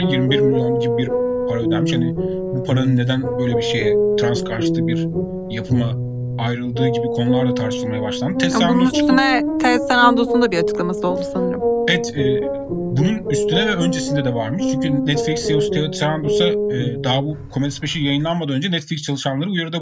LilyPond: \new Staff \with { instrumentName = "tuba" } { \time 4/4 \tempo 4 = 111 fis8 gis8 ais4 b4 e4 | fis4 b,4 b8 ais8 gis4 | fis8 e4 fis4 b,4.~ | b,8 ais4 b2 c'8~ |
c'8 d'4 dis'8 cis'8 c'8 ais8 gis8~ | gis8 cis'8 b8 ais4 gis8 cis'8 f8 | fis8 gis8 ais8 c'8 cis'4 c'4 | ais8 gis8 fis4 gis4 cis4 | }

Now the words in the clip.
21.000.000 gibi bir para ödenmiş. Hani bu paranın neden böyle bir şeye, trans karşıtı bir yapıma ayrıldığı gibi konular da tartışılmaya başlandı. Ama bunun Sarandos üstüne Ted Sarandos'un da bir açıklaması oldu sanırım. Evet, eee, bunun üstüne ve öncesinde de varmış. Çünkü Netflix CEO'su Ted Sarandos'a, eee, daha bu comedy special yayınlanmadan önce Netflix çalışanları uyarıda